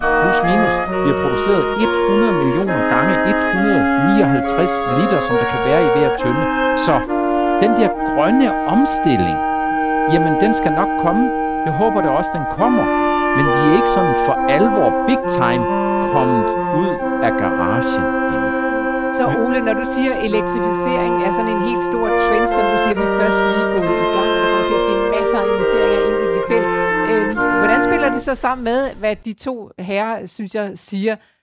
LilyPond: <<
  \new Staff \with { instrumentName = "flute" } { \time 4/4 \tempo 4 = 68 dis''2 cis''4 dis''4 | f''2 fis''4 gis''4 | f''4 g''2.~ | g''2~ g''16 a''4 g''8.~ |
g''4~ g''16 a''2 g''8.~ | g''2. a''4~ | a''4 f''4 dis''2 | d''4 c''2 ais'4 | }
  \new Staff \with { instrumentName = "oboe" } { \time 4/4 fis'8 gis'8 ais'2 gis'4~ | gis'4 cis''2 c''4 | ais'1~ | ais'2~ ais'16 d''4.~ d''16~ |
d''16 c''2.~ c''8.~ | c''1~ | c''4 d''8 c''8 ais'4 c''4~ | c''8 ais'4. a'4 f'4 | }
  \new Staff \with { instrumentName = "clarinet" } { \time 4/4 ais4 fis'4 f'4 dis'4 | cis'4 gis'4 ais'4 dis'4 | f'4 dis'2.~ | dis'2~ dis'16 f'4.~ f'16~ |
f'16 e'4 f'2 e'8.~ | e'2. f'4~ | f'2 g'4 f'4~ | f'8 g'16 gis'16 g'4 f'8 dis'8 d'4 | }
  \new Staff \with { instrumentName = "bassoon" } { \time 4/4 dis8 f8 fis8 gis8 ais4 c'4 | cis'4. c'8 ais4 c'4 | d'4 dis'2 dis4~ | dis4~ dis16 dis'4 d'4 ais8.~ |
ais16 c'4 f8 g8 a8 f8 c'8.~ | c'2. f4~ | f4 ais8 a8 g4 a4 | ais4 dis4 f4 ais,4 | }
>>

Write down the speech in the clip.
plus minus bliver produceret 100 millioner gange 159 liter, som der kan være i hver tønde. Så den der grønne omstilling, jamen den skal nok komme. Jeg håber da også, den kommer. Men vi er ikke sådan for alvor big time kommet ud af garagen endnu. Mm. Så Ole, når du siger, at elektrificering er sådan en helt stor trend, som du siger, vi er først lige gået i gang, og der kommer til at ske masser af investeringer ind i det felt. Øhm, hvordan spiller det så sammen med, hvad de to herrer, synes jeg, siger,